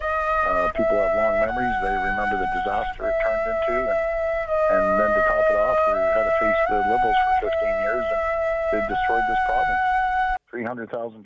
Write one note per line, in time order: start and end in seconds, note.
0.00 0.73 D#5
0.74 1.46 E5
1.46 2.95 F#5
3.00 4.47 E5
4.47 5.93 D#5
5.93 6.66 E5
6.66 7.40 F#5
7.43 8.89 E5
8.89 10.37 F#5